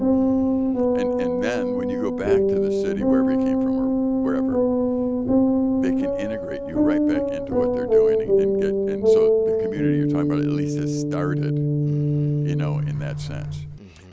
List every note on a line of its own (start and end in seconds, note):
0.00 0.74 C4
0.74 2.24 B3
2.25 3.00 G3
3.00 4.50 C4
4.51 5.26 B3
5.27 5.99 C4
5.99 6.74 C#4
6.75 7.12 D4
7.12 7.50 C#4
7.51 7.88 B3
7.88 8.25 A3
8.27 9.01 G3
9.01 9.75 A3
9.75 12.75 D3